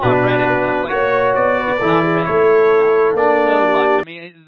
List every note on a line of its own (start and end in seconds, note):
0.00 0.45 B2
0.00 0.87 D4
0.00 0.89 F#4
0.00 0.89 B4
0.45 0.90 B3
0.87 1.36 A#3
0.87 1.78 F#4
0.87 1.34 C#5
0.87 1.60 C#5
1.34 1.81 B3
1.34 2.24 D5
1.60 1.79 B4
1.79 2.26 E3
1.79 3.16 E4
1.79 2.02 A4
2.02 2.24 G#4
2.24 3.13 A3
2.24 3.63 A4
2.24 3.14 C#5
3.13 4.03 A#3
3.13 4.03 D4
3.13 4.03 D5
3.64 4.03 G4